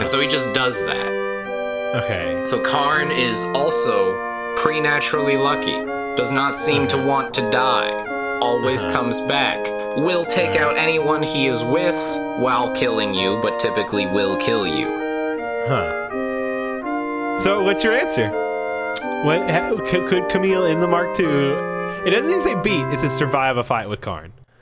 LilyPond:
<<
  \new Staff \with { instrumentName = "trumpet" } { \time 4/4 \tempo 4 = 82 e''4 d''4 g''4 dis''4~ | dis''4 d''2 dis''4 | f''4 g''4 gis''4 f''8 ais''8 | gis''2 f''4 g''4~ |
g''4. gis''8 ais''4 gis''4 | g''4 f''4 dis''4 f''4 | g''4 f''4 g''8 f''8 dis''8 d''8 | c''4 d''2 c''4 | }
  \new Staff \with { instrumentName = "horn" } { \time 4/4 c''4 b'4 d''4 c''4 | ais'8 a'8 ais'2 gis'4~ | gis'4 ais'4 c''4 gis'4~ | gis'4 c''4 ais'2~ |
ais'4 c''4 d''4 c''4 | ais'8 dis''8 d''4 c''4 ais'4~ | ais'4 c''4 g'2 | c''2 b'4 g'4 | }
  \new Staff \with { instrumentName = "trombone" } { \time 4/4 g'1 | f'2. dis'4 | cis'2 dis'4 cis'4 | dis'2 d'4 dis'4~ |
dis'2 f'4 dis'8 f'8 | g'16 gis'16 ais'4 gis'8 g'4 f'4 | dis'2 d'4 c'8 d'8 | dis'4 gis'4 g'8 f'8 e'4 | }
  \new Staff \with { instrumentName = "tuba" } { \time 4/4 c'4 g4 b4 c'4 | f4 ais2 c'4 | cis'4 ais4 gis4 cis'4 | c'4 gis4 ais4 dis4 |
dis'8 d'8 c'4 ais4 c'8 d'8 | dis'4 ais4 c'4 d'4 | dis'4 a4 b4 c'8 ais8 | gis8 g8 f4 g4 c4 | }
>>